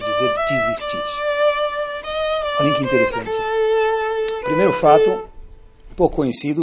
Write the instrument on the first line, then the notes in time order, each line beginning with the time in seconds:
violin
0.00 D5
0.36 E5
0.80 D5
2.03 D#5
2.43 D5
2.83 C5
3.11 A#4
3.25 A4
4.42 B4
4.85 A4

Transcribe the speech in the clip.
dizer desistir. Olhem que interessante. Primeiro fato, pouco conhecido,